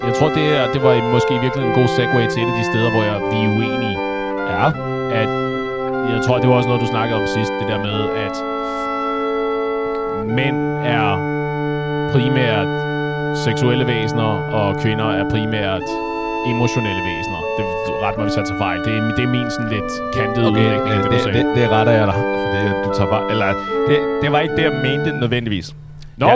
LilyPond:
<<
  \new Staff \with { instrumentName = "oboe" } { \time 4/4 \tempo 4 = 76 e''4 f''4 g''4 a''4 | g''4. f''8 e''4. f''8 | g''2 e''2~ | e''4 fis''2.~ |
fis''1 | a''2. fis''4~ | fis''4 d''4 e''4 fis''4 | g''4 e''2 fis''4 | }
  \new Staff \with { instrumentName = "horn" } { \time 4/4 c''1~ | c''4 b'4 g'2~ | g'4 b'4 a'2~ | a'1~ |
a'1~ | a'2 cis''4 d''4~ | d''2 c''8 b'8 a'4 | b'2 a'2 | }
  \new Staff \with { instrumentName = "saxophone" } { \time 4/4 g'4 a'4 g'4 f'8 e'8 | d'8 c'8 d'4 c'2 | d'2 cis'2~ | cis'4 d'2.~ |
d'1 | e'2 a'2~ | a'4. g'4. d'4~ | d'2 cis'4 a4 | }
  \new Staff \with { instrumentName = "tuba" } { \time 4/4 c'4 a4 e4 f4 | g2 c4 c'4 | b4 g4 a2~ | a4 d2.~ |
d2. d'4 | cis'2 a4 d'4~ | d'4 b4 c'4 d'4 | g2 a4 d4 | }
>>